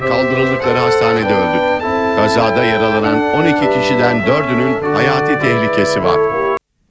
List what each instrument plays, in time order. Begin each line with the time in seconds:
0.00 tuba C4, trombone G4, horn C5, trumpet E5
0.30 tuba B3
0.60 tuba A3, trombone A4, trumpet F#5
1.21 tuba B3, trombone D4, horn B4, trumpet G5
1.79 tuba C4, trombone E4, horn A4, trumpet A5
2.41 tuba C#4, trumpet G5
3.00 tuba D4, trombone D4, trumpet F#5
3.58 tuba G3, horn B4, trumpet E5
4.21 tuba A3, trombone C#4, horn A4
4.79 tuba D3, trombone F#4, trumpet D5
5.39 tuba G#3, trombone E4, horn B4
6.00 tuba A3, horn A4, trumpet C#5
6.30 tuba A#3, horn G4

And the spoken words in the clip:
kaldırıldıkları hastanede öldü. Kazada yaralanan 12 kişiden 4'ünün hayati tehlikesi var.